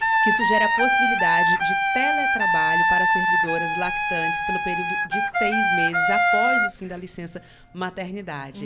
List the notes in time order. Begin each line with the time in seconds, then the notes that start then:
0.00 A5
0.39 A#5
0.78 G5
1.18 A5
1.59 G5
2.39 A5
3.47 G#5
5.10 G5
5.33 F5
5.51 G5
5.93 F5